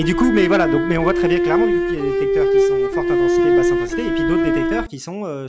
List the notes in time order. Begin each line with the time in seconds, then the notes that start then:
0.00 E4
1.00 F4
1.98 G4
2.92 F4
3.90 E4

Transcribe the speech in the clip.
Et du coup, mais voilà, donc, mais on voit très bien clairement qu'il y a des détecteurs qui sont forte intensité, basse intensité, et puis d'autres détecteurs qui sont euh,